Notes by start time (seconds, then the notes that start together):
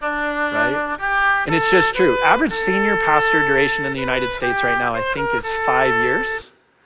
0.01 D4
0.98 G4
1.48 A4
1.94 B4
2.49 A4
3.96 B4
4.41 G4
4.94 C5
5.16 A#4
5.43 A4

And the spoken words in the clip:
right? And it's just true. Average senior pastor duration in the United States right now, I think, is five years.